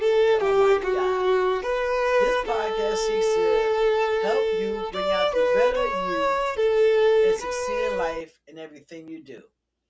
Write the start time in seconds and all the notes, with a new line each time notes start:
0.00 A4
0.40 G4
0.83 F#4
1.62 B4
2.45 A4
4.93 D5
5.33 B4
5.75 C#5
6.56 A4
7.39 B4